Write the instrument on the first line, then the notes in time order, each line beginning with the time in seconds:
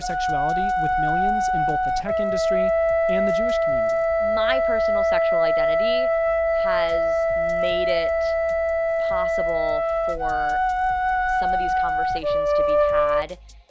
flute
0.00 F#5
2.04 E5
10.16 F#5
12.22 D5